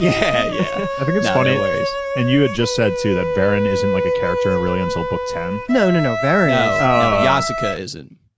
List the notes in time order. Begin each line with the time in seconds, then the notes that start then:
0.00 D#5
0.51 C#5
2.59 B4
5.68 E5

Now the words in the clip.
Yeah, yeah. I think it's no, funny, no worries. and you had just said too that Verin isn't like a character really until book ten. no, no, no. Verin No, is. no, Oh. Yasuka isn't.